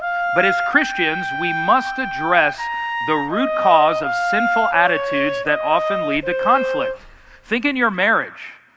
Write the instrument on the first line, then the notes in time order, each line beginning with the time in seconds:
clarinet
0.00 F5
0.72 G5
2.57 A#5
3.30 D#5
4.02 F5
4.73 C#5
5.45 D#5
6.22 C5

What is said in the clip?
But as Christians, we must address the root cause of sinful attitudes that often lead to conflict. Think in your marriage.